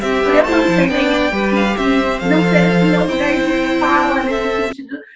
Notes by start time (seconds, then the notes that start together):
0.00 C4 G4 E5
0.23 B3 D4
0.43 A3 E4 C5 A5
0.67 F3
0.87 B3 D4 D5 G5
1.31 G3 G4 B4
1.55 F5
1.76 C4 C5 E5
2.19 F3 A4 F5
3.05 C4 E4 G5
4.27 A4 E5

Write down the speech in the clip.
por eu não ser negra e, não ser esse meu lugar de fala nesse sentido